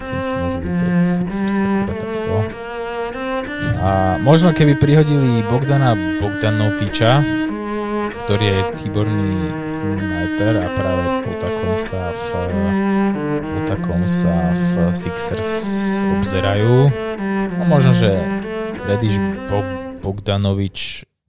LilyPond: \new Staff \with { instrumentName = "cello" } { \time 4/4 \tempo 4 = 96 c'4 f4 g4 a4 | ais4 c'8 d'8 dis'2 | ais4 dis'4 d'4 dis'4 | gis4 ais4 dis2 |
dis'4 c'4 a4 ais4 | g4 d8 dis8 f2 | ais8 a8 g4 c'8 b8 a8 g8 | f4 g8 a8 b8 g8 c'4 | }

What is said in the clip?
tým si môžu vytrieť Sixers akurát takto. A možno keby prihodili Bogdana Bogdanoviča, ktorý je výborný sniper a práve po takom sa v, po takom sa v Sixers obzerajú. A možno, že Rediš Bogdanovič